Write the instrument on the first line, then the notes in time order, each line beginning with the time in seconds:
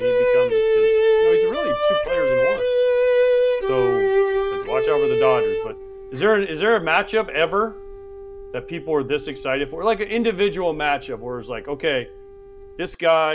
violin
0.00 B4
0.49 A4
1.54 D5
2.07 C5
2.58 B4
3.61 G4
4.66 A4
5.68 G4